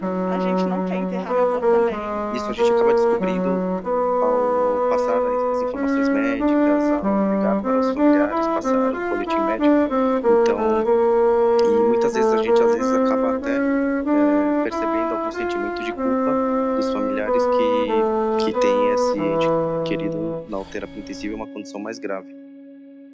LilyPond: \new Staff \with { instrumentName = "bassoon" } { \time 4/4 \tempo 4 = 94 fis2 b8 ais8 gis4 | ais4 fis4 b2~ | b4 cis'4 d'4 g4 | c'8 d'8 e'8 c'8 f'8 e'8 d'8 c'8 |
ais8 a8 ais2 a8 ais8 | c'4 cis'4 d'4 e'4 | f'4 c'2 b4 | a4 b4 e2 | }